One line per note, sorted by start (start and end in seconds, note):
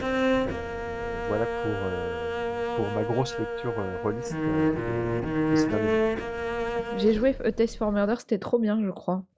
0.00 0.48 C4
0.50 4.30 A#3
4.30 4.76 D#3
4.76 5.22 A#2
5.22 5.69 D#3
5.69 6.17 A3
6.19 7.14 A#3